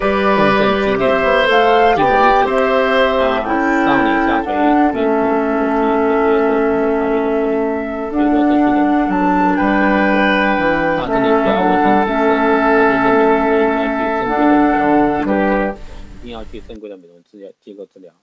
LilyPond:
<<
  \new Staff \with { instrumentName = "flute" } { \time 4/4 \tempo 4 = 122 d''2 e''4 f''4 | g''4 e''2 g''4~ | g''4 fis''4 e''2~ | e''1~ |
e''8 fis''2 a''4 g''8~ | g''2~ g''8 e''4 fis''8~ | fis''8 e''2.~ e''8~ | e''4 fis''2 b'4 | }
  \new Staff \with { instrumentName = "oboe" } { \time 4/4 b'2 c''2 | d''4 c''2 a'4~ | a'1~ | a'1~ |
a'2.~ a'8 b'8~ | b'2~ b'8 a'4.~ | a'1~ | a'2. g'4 | }
  \new Staff \with { instrumentName = "clarinet" } { \time 4/4 g'2. a'4 | g'2. e'4~ | e'4 d'4 cis'2~ | cis'1~ |
cis'8 d'2.~ d'8~ | d'2~ d'8 cis'4 d'8~ | d'8 cis'2.~ cis'8~ | cis'4 d'2. | }
  \new Staff \with { instrumentName = "bassoon" } { \time 4/4 g2 c'8 b8 a4 | b4 c'2 cis'4~ | cis'4 d'4 a2~ | a1~ |
a8 d'2 fis4 g8~ | g4. e4 a8. g16 fis8 | g8 a2.~ a8~ | a4 d'4 d4 g4 | }
>>